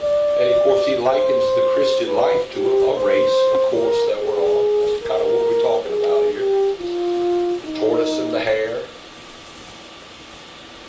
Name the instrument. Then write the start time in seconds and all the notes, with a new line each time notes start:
horn
0.00 D5
1.04 C5
2.06 B4
2.53 G4
2.93 C5
3.73 A#4
4.17 G#4
5.01 A#4
5.85 G#4
6.35 G4
6.79 F4
7.63 D#4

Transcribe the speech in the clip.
And of course, he likens the Christian life to a race, a course that we're on. That's kind of what we're talking about here. The tortoise and the hare.